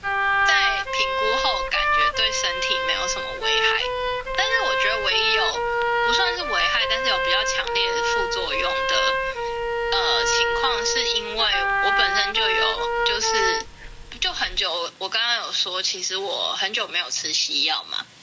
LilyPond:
\new Staff \with { instrumentName = "oboe" } { \time 4/4 \tempo 4 = 141 g'2 c''2 | d''4 c''2. | a'4 b'4 c''2 | a'4 ais'2 d''4 |
c''2 ais'2 | c''2 ais'2~ | ais'2~ ais'8. gis'16 g'4~ | g'4 a'4 ais'4 a'4 | }